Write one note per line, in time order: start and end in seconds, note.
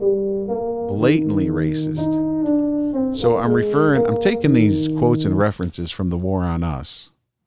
0.00 0.48 G3
0.48 0.97 A#3
0.98 1.96 D#3
1.97 2.44 D#4
2.44 2.93 D4
2.93 3.17 C4
3.22 3.44 A#3
3.44 3.93 G#3
3.94 4.43 A#3
4.44 5.41 D#3